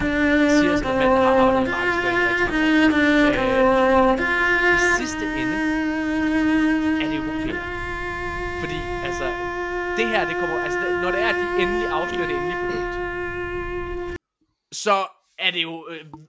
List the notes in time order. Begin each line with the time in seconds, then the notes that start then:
0.00 D4
0.83 C4
1.66 F4
2.49 D#4
2.91 D4
3.36 C4
4.17 F4
4.99 D#4
7.50 F4